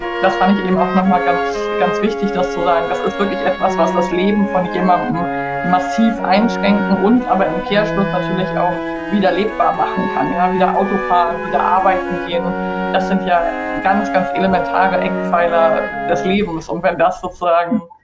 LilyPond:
<<
  \new Staff \with { instrumentName = "flute" } { \time 4/4 \tempo 4 = 117 cis''4. dis''8 f''4 dis''4 | f''2. ais''4 | gis''4. fis''8 f''2 | fis''2. gis''4~ |
gis''2. a''4~ | a''4 gis''2. | fis''2. f''4~ | f''4 dis''2 f''4 | }
  \new Staff \with { instrumentName = "oboe" } { \time 4/4 ais'4. c''8 cis''4 c''4 | cis''1~ | cis''4 c''4 gis'2 | ais'2 b'2~ |
b'2 cis''2~ | cis''4 d''4 b'4 cis''8 b'8 | ais'2 gis'2 | ais'2 gis'2 | }
  \new Staff \with { instrumentName = "horn" } { \time 4/4 f'4 fis'4 gis'2~ | gis'2 cis'4 fis'8 f'8 | dis'8 cis'8 dis'4 cis'2~ | cis'2 dis'4 e'4~ |
e'2. fis'4~ | fis'2. f'4 | cis'2 dis'4 cis'4~ | cis'2 c'4 gis4 | }
  \new Staff \with { instrumentName = "cello" } { \time 4/4 ais4 fis4 cis'4 gis4 | cis'4. b8 ais8 gis8 fis4 | gis2 cis4 cis'4 | fis2 b4 e4~ |
e4 e'8 dis'8 cis'8 b8 a8 gis8 | fis4 b4 gis4 cis'4 | fis2 c'4 cis'4 | ais4 fis4 gis4 cis4 | }
>>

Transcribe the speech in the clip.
Das fand ich eben auch nochmal ganz, ganz wichtig, das zu sagen. Das ist wirklich etwas, was das Leben von jemandem massiv einschränken und aber im Kehrschluss natürlich auch wieder lebbar machen kann. Ja, wieder Auto fahren, wieder arbeiten gehen. Das sind ja ganz, ganz elementare Eckpfeiler des Lebens. Und wenn das sozusagen